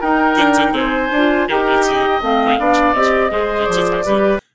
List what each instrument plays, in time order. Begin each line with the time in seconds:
0.00 clarinet D#4, bassoon D#4, oboe A#4, flute G5
0.36 bassoon D4
0.72 bassoon C4, oboe C5, flute G#5
1.11 bassoon D4, clarinet F4
1.48 bassoon D#4, clarinet G4, oboe A#4, flute G5
1.86 oboe D#5
2.21 bassoon A3, clarinet C4, flute F5
2.58 bassoon B3, clarinet D4, oboe D5
2.94 bassoon C4, clarinet G4, flute D#5
3.30 bassoon G#3, clarinet G#4, oboe C5
3.64 bassoon F3, flute D5
4.04 bassoon G3, clarinet G4, oboe B4